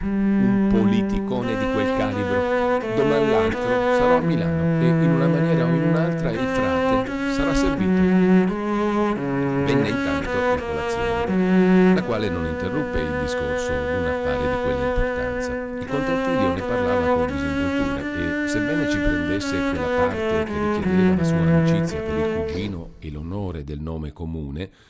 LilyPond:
\new Staff \with { instrumentName = "cello" } { \time 4/4 \tempo 4 = 85 g2 c'4 b4 | a4 b4 e2~ | e4 c'4 cis'4 fis4 | gis4 cis4 cis'8 b8 ais4 |
fis4 b2.~ | b2~ b8 c'4 b8~ | b8 cis'4 d'2 cis'8 | b8 a8 gis8 fis8 e4 a4 | }